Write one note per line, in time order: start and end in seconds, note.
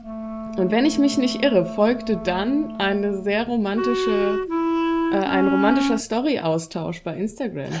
0.00 3.74 A3
3.74 4.47 F#4
4.47 5.22 E4
5.24 5.99 C#4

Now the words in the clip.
Und wenn ich mich nicht irre, folgte dann eine sehr romantische, äh, ein romantischer Story-Austausch bei Instagram.